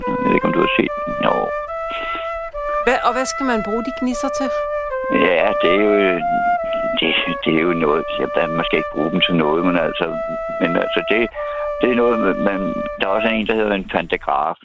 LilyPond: \new Staff \with { instrumentName = "flute" } { \time 4/4 \tempo 4 = 143 b'4 c''4 d''2 | e''2 d''8. e''4~ e''16~ | e''4.~ e''16 d''2 c''16~ | c''8. d''4 e''4 f''4 e''16~ |
e''8. cis''4 d''2~ d''16~ | d''1 | e''2. d''4~ | d''2. e''4 | }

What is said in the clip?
ved ikke, om du har set den. Jo. Hvad, og hvad skal man bruge de gnister til? Ja, det er jo, det, det er jo noget, ja, man skal ikke bruge dem til noget, men altså, men altså det, det er noget, man, der er også en, der hedder en pantograf.